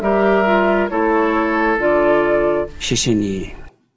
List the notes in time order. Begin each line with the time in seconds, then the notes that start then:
0.00 G3 G4 A#4 E5
0.45 F4
0.89 A3 E4 A4 C#5
1.78 D3 F4 D5